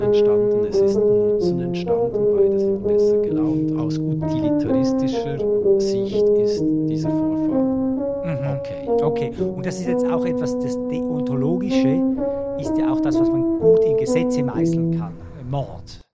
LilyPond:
\new Staff \with { instrumentName = "tuba" } { \time 4/4 \tempo 4 = 128 gis4. g8 gis4 f4 | ais8 gis8 g4 gis4 dis4~ | dis4 dis'8 d'8 c'4 ais8 gis8 | g4 gis4 dis4 dis'4 |
c'4 cis'2 ais4 | fis4 b2.~ | b4 c'4 cis'4 dis'4 | e'4 a4 b4 e4 | }